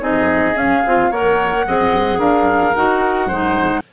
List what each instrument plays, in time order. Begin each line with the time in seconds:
0.00 bassoon C4, clarinet D#4, oboe G#4, flute D#5
0.54 bassoon C#4, clarinet C#4, flute F5
0.86 bassoon C4, clarinet F4
1.10 bassoon A#3, clarinet A#4, oboe C#5, flute F#5
1.67 bassoon C4, clarinet G#4, oboe D#5
2.18 bassoon D4, oboe A#4, flute F5
2.74 bassoon D#4, clarinet F#4, flute F#5
3.27 bassoon G#3, clarinet D#4, oboe C5